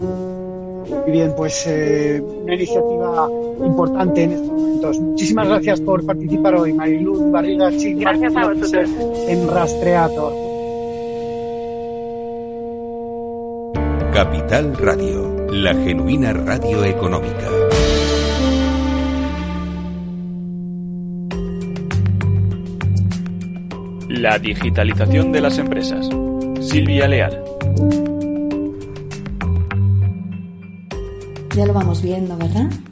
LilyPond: \new Staff \with { instrumentName = "tuba" } { \time 4/4 \tempo 4 = 67 fis4 cis'4 gis4 ais4 | c'8 d'8 dis'4 dis4 dis'4 | d'4 dis'4 ais2~ | ais1~ |
ais8 g4 c'4 ais4 a8~ | a8 c'4 f2~ f8~ | f1 | c'2 cis'4 d'4 | }